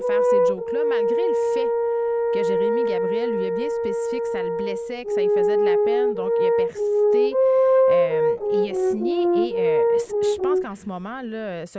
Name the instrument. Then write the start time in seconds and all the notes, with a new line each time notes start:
horn
0.00 B4
0.57 A#4
5.04 G#4
6.15 A#4
6.75 G#4
7.31 C5
8.09 A#4
8.40 G#4
8.69 F#4
8.99 F4
9.49 A#4
10.09 G#4
10.38 F#4